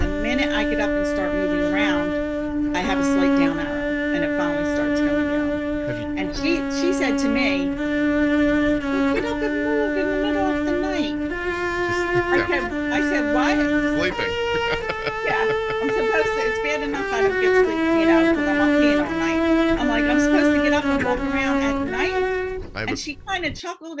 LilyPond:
\new Staff \with { instrumentName = "cello" } { \time 4/4 \tempo 4 = 85 d'1 | cis'4 d'2.~ | d'4 cis'2 d'4~ | d'8 cis'8 d'2. |
f'2 d'2 | ais'4 a'2. | g'8 fis'8 e'4 d'4 e'4 | d'4. cis'16 b16 cis'4 fis'4 | }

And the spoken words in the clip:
the minute I get up and start moving around, I have a slight down arrow and it finally starts going down. Have you And she she said to me, Well, get up and move in the middle of the night. just I said, I said, what? sleeping? Yeah, I'm supposed to. It's bad enough I don't get sleep, you know, because I'm up peeing all night. I'm like, I'm supposed to get up and walk around at night. Have a And she kind of chuckled